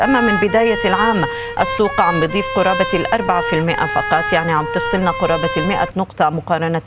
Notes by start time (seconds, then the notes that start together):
0.01 G#4
0.46 A#4
1.57 C5
1.84 C#5
2.28 C5
3.18 A#4
3.66 G#4
4.55 A#4
5.00 C5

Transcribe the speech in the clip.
أما من بداية العام السوق عم بيضيف قرابة ال 4% فقط يعني عم تفصلنا قرابة ال 100 نقطة مقارنة